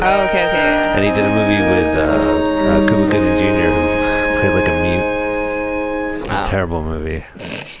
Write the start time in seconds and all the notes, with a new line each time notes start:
0.00 D#4 A#4 D#5 G5
0.53 D4
1.02 C4 D#4 G#5
1.55 A#3
2.07 G#3 C#5 A#5
2.57 G3
3.08 G#3 C5 G#5